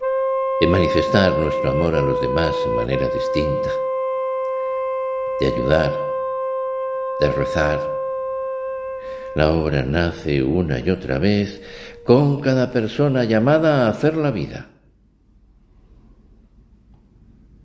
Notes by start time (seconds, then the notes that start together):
0.00 C5
1.90 B4
2.89 C5
9.64 A#4